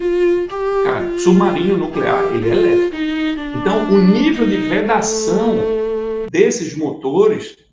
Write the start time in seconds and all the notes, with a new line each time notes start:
0.00 F4
0.50 G4
0.96 F4
1.93 G4
2.43 F4
2.91 D#4
3.36 D4
4.35 D#4
4.83 A3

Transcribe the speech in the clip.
Cara, submarino nuclear, ele é elétrico. Então, o nível de vedação desses motores,